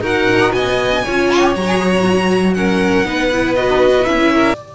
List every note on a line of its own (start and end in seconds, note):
0.00 0.50 D#4
0.00 1.02 F#4
0.00 0.52 A#4
0.00 0.52 F#5
0.52 1.02 B3
0.52 1.03 D#5
0.52 1.53 G#5
1.03 1.55 C#4
1.03 1.55 F4
1.03 2.54 C#5
1.55 3.04 F#3
1.55 2.56 F#4
1.55 2.53 A#5
2.53 3.05 C#4
2.53 3.07 A#4
2.53 3.54 F#5
3.04 4.05 B3
3.04 3.30 D#4
3.04 4.33 B4
3.32 3.57 E4
3.54 4.05 F#4
3.54 4.05 D#5
4.05 4.54 C#4
4.05 4.54 E4
4.05 4.54 E5
4.33 4.54 A#4